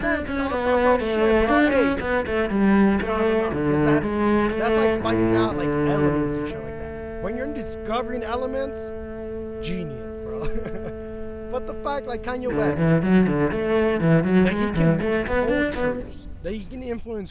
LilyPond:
\new Staff \with { instrumentName = "cello" } { \time 4/4 \tempo 4 = 120 d'8 cis'8 b4 a4 d'8 cis'8 | b8 a8 g4 a4 d4 | gis4 a4 a,4 d4~ | d4 a2.~ |
a1~ | a1~ | a4 d8 e8 fis8 d8 a4 | e8 fis8 gis8 e8 a8 b8 d'8 b8 | }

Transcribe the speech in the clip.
then, dude, I'll talk my shit, bro. Hey, no, no, no, because that's that's like finding out like elements and shit like that. When you're discovering elements, genius, bro. but the fact, like Kanye West, that he can move cultures, that he can influence